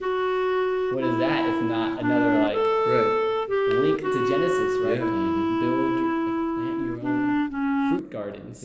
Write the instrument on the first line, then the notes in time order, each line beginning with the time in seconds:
clarinet
0.00 F#4
0.98 E4
2.00 D4
2.51 A4
3.48 G4
4.00 F#4
4.97 E4
7.01 D4
7.49 C#4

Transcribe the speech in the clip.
What is that if not another like right link to Genesis, right? Yeah. Mm-hmm. Build your like plant your own fruit gardens.